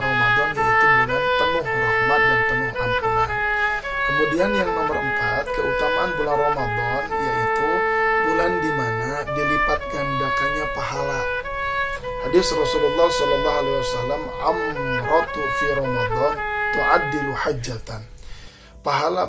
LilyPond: \new Staff \with { instrumentName = "oboe" } { \time 4/4 \tempo 4 = 110 gis'4 a'4 b'4 a'4~ | a'4 b'8 a'8 gis'4 cis''4 | b'8 a'8 gis'4 b'4. a'8 | gis'4 a'2.~ |
a'4 d''4 cis''2 | b'4 cis''4 b'2~ | b'2~ b'8 a'8 b'8 gis'8 | cis''4 b'8 a'8 gis'2 | }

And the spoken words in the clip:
Ramadan yaitu bulan penuh rahmat dan penuh ampunan. Kemudian yang nomor empat, keutamaan bulan Ramadan yaitu bulan di mana dilipat gandakannya pahala Hadis Rasulullah Sallallahu Alaihi Wasallam amratu fi Ramadan tu'addilu hajjatan. Pahala